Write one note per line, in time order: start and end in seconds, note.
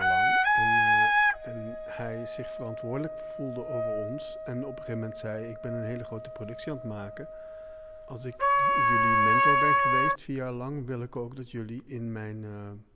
0.00 0.44 F#5
0.44 1.32 G#5
1.33 8.39 D#5
8.39 10.16 C#5